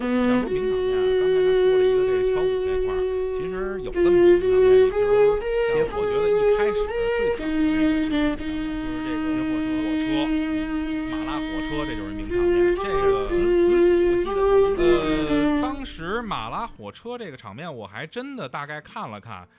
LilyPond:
\new Staff \with { instrumentName = "viola" } { \time 4/4 \tempo 4 = 122 b4 fis'2.~ | fis'1 | f'4 fis'4 gis'4 ais'4 | gis'2 ais'4 dis'4~ |
dis'8 d'8 dis'2.~ | dis'1~ | dis'4 f'4 g'4 f'4~ | f'4 g'4 f'8 dis'8 d'4 | }